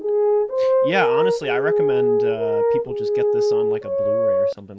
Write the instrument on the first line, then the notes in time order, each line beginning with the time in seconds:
horn
0.00 G#4
0.49 C5
0.92 A#4
1.42 G#4
2.37 A#4
2.86 G#4
3.81 C#5